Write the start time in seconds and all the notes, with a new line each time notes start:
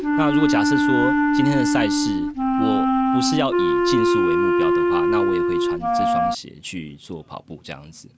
0.00 D4
2.34 C4
3.48 F4
5.78 A#3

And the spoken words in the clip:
那如果假设说今天的赛事，我不是要以竞速为目标的话，那我也会穿这双鞋去做跑步这样子。